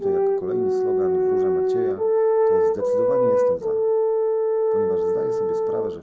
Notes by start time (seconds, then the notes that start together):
0.00 G4
0.40 F#4
1.97 A4
2.79 B4
3.61 A4